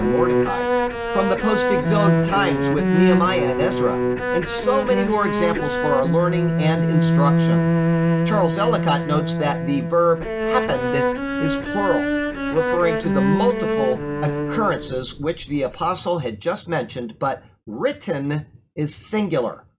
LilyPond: \new Staff \with { instrumentName = "cello" } { \time 4/4 \tempo 4 = 129 b,4 b4 ais4 b4 | e4 cis4 fis4 b,4~ | b,4 b8 ais8 gis8 g8 gis4 | b4 e2.~ |
e1~ | e2 a4 b4 | cis'4 d'4. cis'8 b8 a8 | g4 a4 d2 | }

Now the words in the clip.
and Mordecai, from the post-exilic times with Nehemiah and Ezra, and so many more examples for our learning and instruction. Charles Ellicott notes that the verb happened is plural, referring to the multiple occurrences which the apostle had just mentioned, but written is singular,